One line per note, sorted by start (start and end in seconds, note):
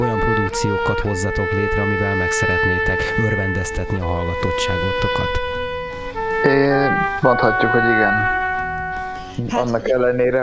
0.00 0.50 A4
0.50 1.04 A#4
1.05 4.00 A4
4.00 6.14 B4
6.14 6.68 A4
6.68 7.22 G4
7.22 9.36 F#4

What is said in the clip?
olyan produkciókat hozzatok létre, amivel meg szeretnétek örvendeztetni a hallgatottságotokat? É, mondhatjuk, hogy igen. Hát, Annak ellenére,